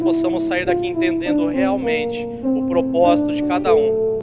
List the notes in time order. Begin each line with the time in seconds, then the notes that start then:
0.00 E4
0.67 F4
0.94 E4
1.25 D4
1.53 C4
1.82 A#3
2.42 C4
3.02 D4
3.64 A3